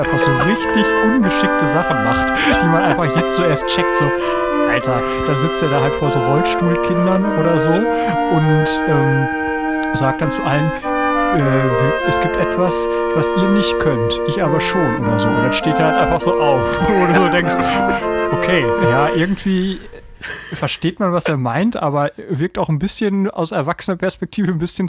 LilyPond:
<<
  \new Staff \with { instrumentName = "flute" } { \time 4/4 \tempo 4 = 100 b'4 c''4 d''4 e''4 | g''4 e''4 c''4 d''4 | e''2 f''4 d''4 | dis''4 f''4 g''2~ |
g''4 gis''4 g''8 f''8 dis''4 | f''8 dis''8 d''2. | c''4 d''8 dis''8 f''4 d''4 | g''4 f''4 dis''4 d''4 | }
  \new Staff \with { instrumentName = "oboe" } { \time 4/4 gis'4 a'4 g'2~ | g'4 c''4 a'4 b'4 | c''2. ais'4~ | ais'1~ |
ais'4 c''4 d''4 c''4~ | c''4 ais'2. | a'4 ais'4 c''4 ais'4~ | ais'4 a'8 ais'8 c''8 a'8 ais'4 | }
  \new Staff \with { instrumentName = "clarinet" } { \time 4/4 e'2 d'4 c'4 | d'4 g'4 f'2 | g'2 f'2 | dis'4. d'8 dis'2~ |
dis'2 d'4 g'4 | f'1~ | f'8 dis'8 d'4 c'4 f'4 | dis'8 d'8 c'4 f'2 | }
  \new Staff \with { instrumentName = "bassoon" } { \time 4/4 e4 a4 b4 c'4 | b4 c'4 f'4 e'8 d'8 | c'4. ais8 a4 ais8 gis8 | g8 dis8 ais4 dis2 |
dis'4 c'4 b4 c'8 ais8 | a4 ais2. | f4 g4 a4 ais4 | dis4 f8 g8 a8 f8 ais4 | }
>>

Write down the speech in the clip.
einfach so richtig ungeschickte Sachen macht, die man einfach jetzt so erst checkt, so, Alter, da sitzt er da halt vor so Rollstuhlkindern oder so und ähm, sagt dann zu allen, äh, es gibt etwas, was ihr nicht könnt, ich aber schon oder so. Und dann steht er halt einfach so auf. Oder so denkst, okay, ja, irgendwie versteht man, was er meint, aber wirkt auch ein bisschen aus erwachsener Perspektive ein bisschen